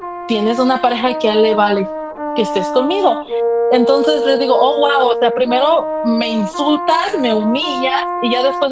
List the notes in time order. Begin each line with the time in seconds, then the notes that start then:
0.00 F4
1.06 D#4
2.16 D4
3.25 A#3
5.44 D#4
6.53 F4
7.08 D#4
7.61 F4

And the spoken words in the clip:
tienes una pareja que a él le vale que estés conmigo. Entonces les digo, oh, wow, o sea, primero me insultas, me humillas y ya después